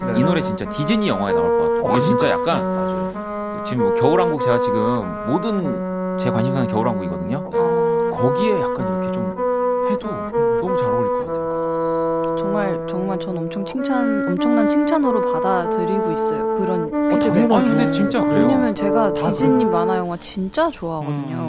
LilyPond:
\new Staff \with { instrumentName = "bassoon" } { \time 4/4 \tempo 4 = 96 fis4 gis4 ais4 b4 | fis4 gis4 ais4 b4 | gis4 fis2. | ais4 b4 fis4 b4 |
gis8 ais8 b4 e2~ | e2 cis'4 d'4 | b4 a2 d'4 | cis'4 d'4 d4 a4 | }